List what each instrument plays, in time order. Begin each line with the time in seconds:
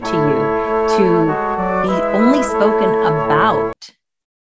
0.00 bassoon A2, trombone E4, horn A4, flute C#5
0.65 bassoon A3
1.26 bassoon G#3, trombone F#4
1.57 bassoon F#3, flute D5
1.85 bassoon G#3, trombone E4, horn B4, flute E5
2.47 bassoon A3, horn A4, flute C#5
3.15 bassoon A2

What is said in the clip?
to you to be only spoken about